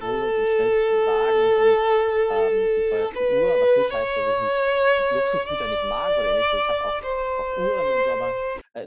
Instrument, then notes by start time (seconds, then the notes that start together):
violin
0.00 A4
3.15 B4
3.90 C#5
5.45 D5
7.02 C5